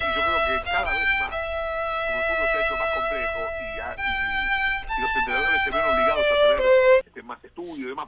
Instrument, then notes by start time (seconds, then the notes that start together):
violin
0.00 E5
0.65 F5
0.85 G5
1.31 E5
3.96 G5
4.88 A5
5.27 G5
5.72 E5
6.15 D5
6.58 C5